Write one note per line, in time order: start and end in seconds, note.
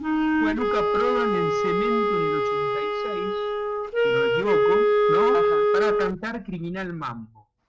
0.00 0.56 D#4
0.56 3.89 G#4
3.92 4.44 A#4
4.44 6.11 G#4